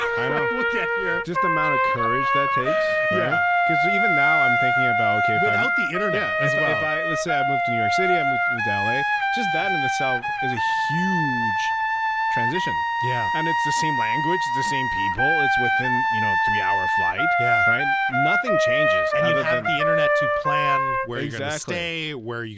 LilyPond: \new Staff \with { instrumentName = "trumpet" } { \time 4/4 \tempo 4 = 91 ais'2 c''4 cis''4 | dis''4 f''2.~ | f''4 dis''2 f''4~ | f''4 gis''4 g''4. gis''16 g''16 |
a''2. ais''4~ | ais''2. g''4 | a''2 f''4 g''8 f''8 | dis''4 d''8 dis''16 f''16 d''4 c''4 | }